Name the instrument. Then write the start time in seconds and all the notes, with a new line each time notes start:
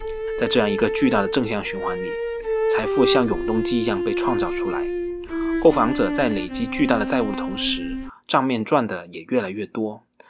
viola
0.00 A4
1.64 A#4
2.43 A4
2.83 G4
3.24 F4
5.29 E4
5.68 D4
6.48 C4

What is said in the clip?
在这样一个巨大的正向循环里，财富像永动机一样被创造出来。购房者在累积巨大的债务的同时，账面赚的也越来越多。